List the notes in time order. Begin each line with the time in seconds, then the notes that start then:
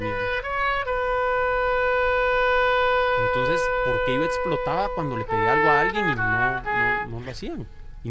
0.00 B4
0.43 C#5
0.85 B4
5.28 A4
5.94 G#4
6.16 F#4
6.65 G#4